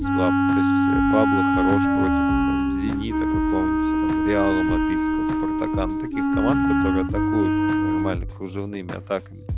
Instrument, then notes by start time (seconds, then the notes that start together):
clarinet
0.00 C#4
3.07 D#4
6.10 C#4
7.10 D#4